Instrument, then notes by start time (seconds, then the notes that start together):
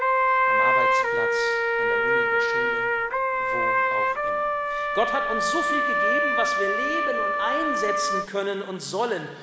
trumpet
0.00 C5
1.03 A#4
3.11 C5
4.15 D5